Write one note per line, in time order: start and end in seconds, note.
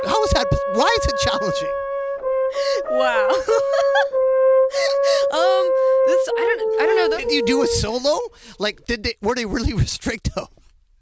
0.00 2.19 C#5
2.22 2.53 C5
2.53 2.84 C#5
2.85 3.13 D#5
3.13 3.45 C5
3.47 4.09 C#5
4.11 4.71 C5
4.71 5.33 C#5
5.34 6.28 C5
6.28 6.57 A#4
6.57 7.20 A4
7.22 7.84 A#4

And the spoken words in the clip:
How is that? Why is it challenging? Wow. um, this I don't I don't know. The, Did you do a solo? Like, did they were they really restrictive?